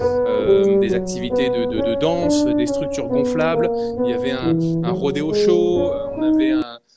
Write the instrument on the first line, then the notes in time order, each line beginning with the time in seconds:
tuba
0.00 B3
0.46 G3
0.87 F#3
1.30 B3
1.76 C#4
2.21 D4
2.66 C#4
3.09 B3
3.53 A#3
3.97 B3
4.42 E3
4.85 F#3
5.29 G#3
5.75 C#4
6.16 D#4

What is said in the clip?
des activités de, de, de, danse, des structures gonflables. Il y avait un, un rodéo show, on avait un,